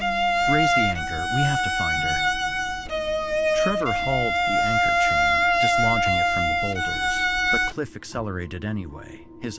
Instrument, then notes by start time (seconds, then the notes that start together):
violin
0.00 F5
0.95 F#5
2.89 D#5
3.85 F5
6.74 F#5